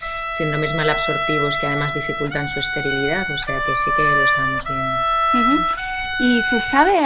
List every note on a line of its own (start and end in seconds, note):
0.01 2.30 E5
2.30 3.46 F#5
3.46 4.62 D5
4.65 5.76 E5
5.76 6.92 F#5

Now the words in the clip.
síndromes malabsortivos que además dificultan su esterilidad, o sea que sí que lo estamos viendo. ¿Y se sabe